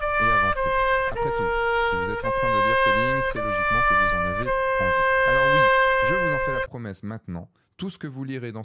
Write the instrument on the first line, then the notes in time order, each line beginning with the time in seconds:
oboe
0.00 D5
0.55 C5
1.15 A#4
2.23 C5
3.34 D5
4.45 C5